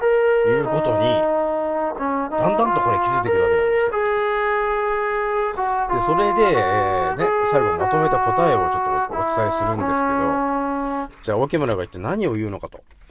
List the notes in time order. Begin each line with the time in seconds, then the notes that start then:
0.00 A#4
0.64 D#4
1.98 C#4
2.30 D#4
2.64 F4
3.25 A#4
3.91 G#4
5.56 F#4
5.89 F4
6.53 F#4
7.19 G#4
7.79 F#4
9.12 E4
9.79 C#4